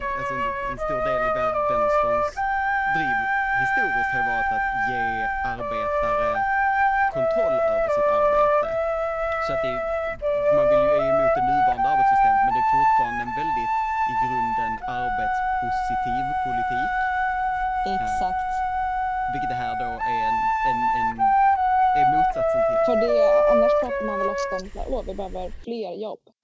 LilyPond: \new Staff \with { instrumentName = "flute" } { \time 4/4 \tempo 4 = 78 cis''4 dis''4 d''4 g''4~ | g''2.~ g''16 d''8.~ | d''16 g''4 e''4 d''4 e''8.~ | e''4~ e''16 d''4 e''8 fis''8 g''8.~ |
g''16 a''8. gis''16 a''2 fis''8.~ | fis''1~ | fis''2 a''4. g''8 | fis''4 e''4 d''4 cis''4 | }